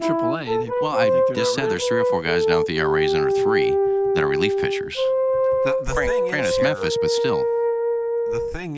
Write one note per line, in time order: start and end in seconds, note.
0.00 0.44 E4
0.46 0.67 A4
0.67 0.90 B4
0.92 1.35 C5
1.35 1.57 B4
1.59 1.78 A4
1.78 2.23 B4
2.25 2.70 A4
2.70 4.95 G4
4.95 5.85 C5
5.88 6.33 B4
6.35 6.78 C5
6.78 8.58 A#4